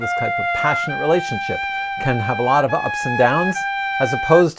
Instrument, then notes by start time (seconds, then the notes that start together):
trumpet
0.00 F5
0.88 G5
2.67 G#5
3.54 G5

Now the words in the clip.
this type of passionate relationship, can have a lot of ups and downs, as opposed